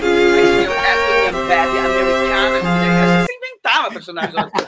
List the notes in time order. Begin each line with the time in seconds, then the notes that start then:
0.00 C#4 F4 G#4 F5
0.66 A#3 A#4 C#5 G5
1.31 C4 G4 C5 E5
2.60 F3 G#4 F5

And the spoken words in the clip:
Aí tinha a Cunha Baby americana, que daí a gente se inventava personagens.